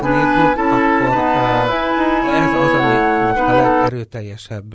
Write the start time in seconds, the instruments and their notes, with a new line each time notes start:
0.00 bassoon B3, clarinet D4, oboe B4, flute G#5
0.54 bassoon C#4, clarinet E4, oboe A4, flute A5
1.11 clarinet B3, bassoon D#4, oboe B4
1.66 bassoon E4, clarinet E4, flute G#5
1.97 bassoon D#4
2.22 bassoon C#4, oboe C#5
2.51 bassoon B3
2.77 bassoon A3, flute F#5
3.35 bassoon B3, clarinet D#4, oboe B4
3.63 oboe A4